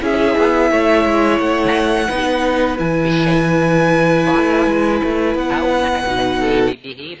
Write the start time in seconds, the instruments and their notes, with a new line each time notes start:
0.00 cello C#4, viola E4, violin G#4 E5
0.37 cello B3
0.71 cello A3, violin C#5
1.04 cello G#3
1.39 cello A3, violin F#5
2.07 cello B3, viola D#4, violin B4
2.77 cello E3, viola E4, violin G#5
4.36 cello A3
4.66 cello G#3
5.03 cello A3
5.34 cello B3, violin F#5
6.06 cello B2, viola D#4
6.40 violin A4